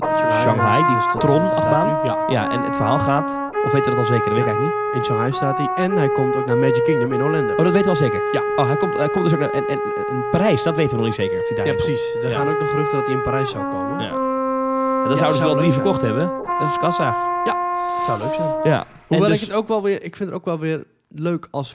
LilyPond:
\new Staff \with { instrumentName = "trombone" } { \time 4/4 \tempo 4 = 102 dis'4 f'4 dis'2 | cis'2 gis'2~ | gis'4 fis'4 gis'4 ais'4 | gis'1~ |
gis'2. ais'4~ | ais'4 gis'2 cis'4 | c'1 | f'2. dis'4 | }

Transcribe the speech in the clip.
Shanghai, die dus dat- Tron dat staat achtbaan. nu. Ja, Ja, en het verhaal gaat, of weet je dat al zeker? Dat weet ik Ja. eigenlijk niet. in Shanghai staat hij. En hij komt ook naar Magic Kingdom in Orlando. Oh, dat weten we al zeker. Ja. Oh, hij komt, hij komt dus ook naar en, en, en Parijs, dat weten we nog niet zeker. Of hij ja, daarheen precies. Er Ja. gaan ook nog geruchten dat hij in Parijs zou komen. Ja. En dan zouden ze wel drie verkocht hebben. Dat is kassa. Zou leuk zijn. Ja. Hoewel dus- ik het ook wel weer, ik vind het ook wel weer leuk als